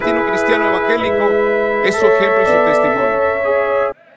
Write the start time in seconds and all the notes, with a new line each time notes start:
0.00 E4 G#4 B4
0.98 G#3 B4 E5
1.92 A3 A4 C#5
2.44 B3 D5
2.95 C#4 C#5
3.44 G#4